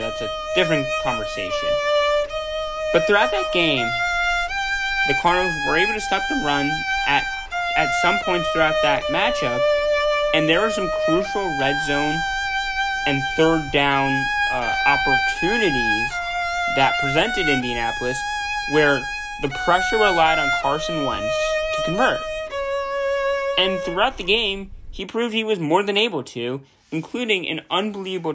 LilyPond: \new Staff \with { instrumentName = "violin" } { \time 4/4 \tempo 4 = 80 dis''2 d''4 dis''4~ | dis''4 f''4 g''4 gis''4 | g''2 f''4 dis''4 | d''2 dis''4 g''4~ |
g''2~ g''8 gis''4 g''8~ | g''8 gis''4 f''4. fis''8 gis''8~ | gis''2 fis''4 f''8 dis''8~ | dis''2 cis''2 | }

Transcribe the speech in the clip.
That's a different conversation. But throughout that game, the Cardinals were able to stop the run at at some points throughout that matchup, and there were some crucial red zone and third down uh, opportunities that presented Indianapolis where the pressure relied on Carson Wentz to convert. And throughout the game, he proved he was more than able to, including an unbelievable